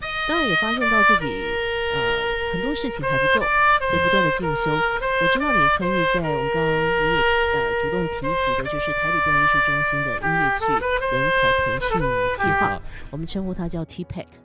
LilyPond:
\new Staff \with { instrumentName = "oboe" } { \time 4/4 \tempo 4 = 150 dis''2 d''4 ais'4~ | ais'2.~ ais'8 c''8~ | c''8 d''4 c''4. ais'4~ | ais'8 c''4 d''4 c''4 ais'8~ |
ais'1~ | ais'8 c''4 d''2~ d''8~ | d''4. g'4 a'8 b'8 c''8~ | c''4. b'16 a'16 b'4 g'4 | }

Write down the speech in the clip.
当然也发现到自己呃很多事情还不够，所以不断的进修。我知道你参与在我们刚刚你也呃主动提及的，就是台北表演艺术中心的音乐剧人才培训计划，我们称呼它叫 TPEC。